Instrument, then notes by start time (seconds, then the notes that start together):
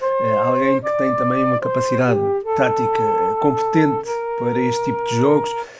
saxophone
0.00 C5
0.81 D5
1.60 C5
2.03 G4
2.43 A4
4.04 A#4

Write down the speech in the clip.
Uh, alguém que tem também uma capacidade tática competente para este tipo de jogos.